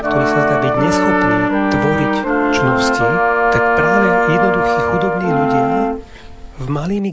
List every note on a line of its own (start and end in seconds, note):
0.00 0.75 D3
0.00 0.74 A3
0.00 0.75 F#4
0.00 1.49 D5
0.75 1.49 F#3
0.75 1.87 D4
0.75 1.49 A4
1.49 2.23 G3
1.49 2.26 G4
1.49 2.23 A#4
1.87 2.22 D#4
2.22 2.98 A3
2.22 2.59 D4
2.22 5.97 F4
2.22 2.97 C5
2.59 2.96 C4
2.97 5.19 A#3
2.97 5.21 A#3
2.97 5.20 D5
5.20 5.95 A3
5.20 5.99 C4
5.20 5.94 F5